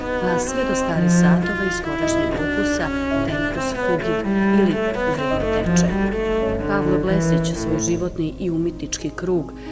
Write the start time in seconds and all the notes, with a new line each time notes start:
0.00 B3
0.47 C4
0.95 F3
1.43 F4
1.83 E4
2.38 D4
2.81 C#4
3.30 D4
3.55 C4
3.75 B3
4.02 A3
4.24 G3
4.72 A3
4.94 B3
5.18 C4
5.41 A3
5.65 F3
5.91 G3
6.12 A3
6.59 D3
7.08 E3
7.53 A2